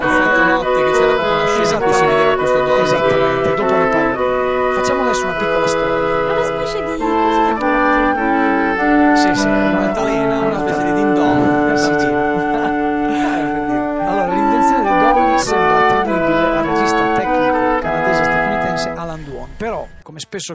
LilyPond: <<
  \new Staff \with { instrumentName = "flute" } { \time 4/4 \tempo 4 = 101 b'8 cis''8 dis''4 e''4 fis''8 e''8 | dis''4 e''2 dis''4~ | dis''8. e''2. a''16~ | a''8. g''2 fis''4 e''16~ |
e''4.~ e''16 fis''2~ fis''16~ | fis''2.~ fis''8 g''8 | a''4 g''4 fis''4 e''4 | fis''2 e''2 | }
  \new Staff \with { instrumentName = "oboe" } { \time 4/4 fis'4 b'2 cis''4 | b'2 a'4 b'4~ | b'2.~ b'8. c''16~ | c''8. d''4 a'2 b'16~ |
b'8. a'2.~ a'16~ | a'1~ | a'4 d''8 cis''8 d''4 b'4 | cis''4 b'8 a'8 gis'2 | }
  \new Staff \with { instrumentName = "clarinet" } { \time 4/4 dis'8 e'8 fis'4 gis'4 fis'4~ | fis'4 g'4 fis'8 e'8 fis'4~ | fis'4 gis'2~ gis'8. e'16~ | e'8. d'4 e'4 d'4~ d'16~ |
d'8. cis'4 d'2~ d'16~ | d'1 | e'4 d'8 e'8 fis'4 e'4~ | e'4 dis'4 b2 | }
  \new Staff \with { instrumentName = "bassoon" } { \time 4/4 b4. ais8 gis4 ais4 | b4 e4 c'4 b4~ | b4 e2~ e8. a16~ | a8. b4 cis'4 d'4 g16~ |
g8. a4 d2~ d16~ | d2. d'4 | cis'4 b4 a4 gis4 | a4 b4 e2 | }
>>